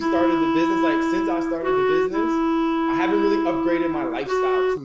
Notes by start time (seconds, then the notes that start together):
0.00 E4
1.61 F#4
2.09 E4
4.26 F#4